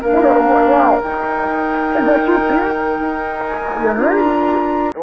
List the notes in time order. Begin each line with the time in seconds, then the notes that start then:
0.00 A#3 D4 A#4 F5
1.02 D#4 G5
1.99 D#3
2.99 D#4
3.45 G#5
3.95 D4 F4 A#5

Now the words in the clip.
foot out of my mouth. Is that you, Pat? Are You hurt? You